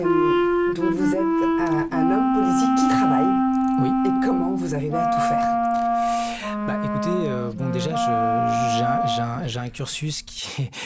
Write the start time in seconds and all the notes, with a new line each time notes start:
0.00 F4
0.76 E4
0.95 D4
1.14 E4
1.89 C4
4.89 A#3
6.38 G#3
7.53 F3
7.90 A#3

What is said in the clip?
Euh, donc vous êtes un, un, homme politique qui travaille. Oui. Et comment vous arrivez à tout faire? Bah, écoutez, euh, bon, déjà, j'ai un, un, cursus qui est,